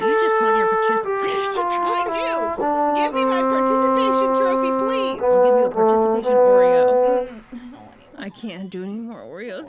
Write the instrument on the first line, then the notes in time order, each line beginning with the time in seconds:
trombone
0.00 A4
1.04 G4
1.56 F4
2.07 E4
2.60 D4
3.11 C4
5.19 B3
5.72 A3
6.22 B3